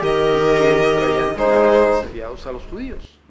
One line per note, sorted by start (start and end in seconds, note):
0.00 1.35 D#3
0.00 1.35 G4
0.00 1.37 A#4
0.00 1.37 D#5
1.35 2.02 G#3
1.35 2.05 D#4
1.35 2.04 G#4
1.35 2.05 C5